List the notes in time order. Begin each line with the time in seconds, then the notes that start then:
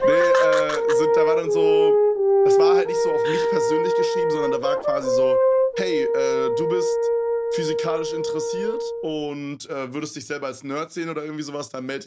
0.00 C5
0.73 A#4
1.43 G#4
2.15 G4
2.85 A#4
4.61 C5
4.83 D5
5.03 C5
5.73 A#4